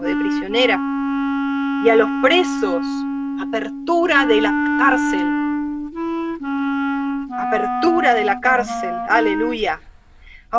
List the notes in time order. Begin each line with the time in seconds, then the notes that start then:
0.00 D4
0.46 C#4
4.10 D4
5.92 E4
6.39 C#4
7.27 B3
8.42 A#3
8.53 G#3
8.65 A#3
9.10 D#4